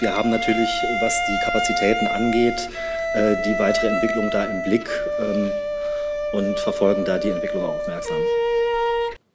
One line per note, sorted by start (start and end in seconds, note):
0.00 2.68 F5
2.74 4.87 E5
4.87 8.04 D5
8.04 9.11 A#4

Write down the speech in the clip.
wir haben natürlich, was die Kapazitäten angeht, äh, die weitere Entwicklung da im Blick ähm, und verfolgen da die Entwicklung aufmerksam.